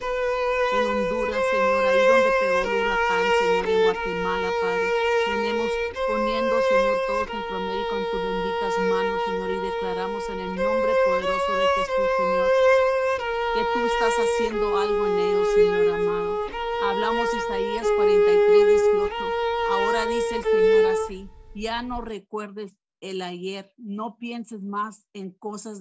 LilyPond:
\new Staff \with { instrumentName = "violin" } { \time 4/4 \tempo 4 = 91 b'2 c''2 | ais'4. a'8 ais'2~ | ais'4 c''2 ais'4~ | ais'1 |
c''4 cis''4 c''2 | ais'2 gis'2~ | gis'4 ais'2 gis'4~ | gis'4 ais'2 a'4 | }